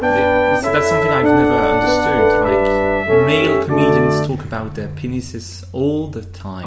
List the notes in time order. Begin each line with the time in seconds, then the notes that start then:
0.00 B3 D4 B4 G5
0.60 C#4 E4 A4 E5
1.21 D4 F#5
1.51 C#4
1.84 B3 B4
2.16 A3
2.44 G3 E5
3.05 A3 C#4 A4
3.38 G4
3.66 D3 A3 F#4 D5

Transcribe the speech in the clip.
It- so that's something I've never understood. Like male comedians talk about their penises all the time.